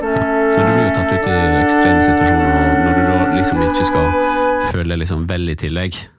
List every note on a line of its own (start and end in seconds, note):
0.00 1.18 A3
0.00 1.19 C#4
0.00 3.53 A4
0.00 1.22 E5
1.20 2.37 D4
1.20 4.71 D4
1.20 3.54 F#5
2.37 3.55 C#4
3.54 4.71 B3
3.54 4.71 B4
3.54 4.71 G#5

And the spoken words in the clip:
Ja. Så- Men du blir jo tatt ut i ekstreme situasjoner, og når du da liksom ikke skal føle liksom vel i tillegg,